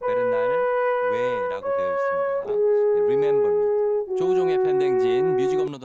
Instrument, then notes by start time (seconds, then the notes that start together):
horn
0.01 B4
1.61 C#5
2.45 G#4
4.07 F#4